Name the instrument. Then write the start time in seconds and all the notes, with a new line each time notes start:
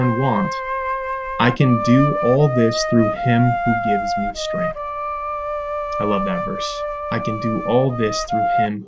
flute
0.00 C5
1.58 D5
2.38 D#5
3.15 F5
4.34 D#5
4.74 D5
7.87 D#5
8.28 F5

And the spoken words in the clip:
in want, I can do all this through him who gives me strength. I love that verse. I can do all this through him